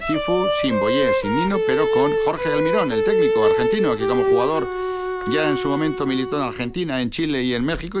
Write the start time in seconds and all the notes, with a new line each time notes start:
0.00 E5
0.13 D5
0.69 C5
1.22 A#4
1.52 A4
2.37 B4
2.89 A4
3.98 G4
4.52 F#4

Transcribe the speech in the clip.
Cifu, sin Boyé, sin Nino, pero con Jorge Almirón, el técnico argentino, que como jugador ya en su momento militó en Argentina, en Chile y en México,